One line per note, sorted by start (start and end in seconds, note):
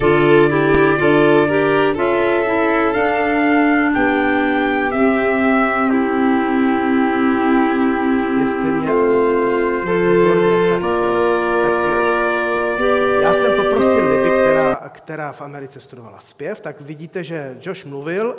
0.00 0.96 D3
0.00 0.49 F4
0.00 0.49 A4
0.00 1.96 D5
0.49 0.98 E4
0.49 0.99 G4
0.98 1.96 D4
0.98 1.47 F4
0.98 1.47 A4
1.47 1.96 G4
1.47 1.93 A#4
1.93 2.94 C#4
1.93 2.45 F4
1.93 3.90 A4
1.93 2.93 E5
2.45 2.94 E4
2.93 4.90 D4
2.93 3.94 D4
2.93 3.91 F5
3.94 4.94 B3
3.94 5.90 G4
3.94 4.91 G5
4.91 9.83 C4
4.91 8.85 C4
4.91 5.89 E5
5.89 8.85 E4
5.89 8.84 G4
8.85 9.82 A3
8.85 9.85 F4
8.85 10.82 C5
9.82 10.80 F3
9.82 12.78 F4
9.82 10.81 A4
10.81 12.77 A#3
10.81 12.77 A#4
10.81 13.77 D5
12.77 13.75 B3
12.77 14.74 G4
12.77 13.76 D5
13.76 14.74 C4
13.76 14.74 C5
13.76 14.74 D#5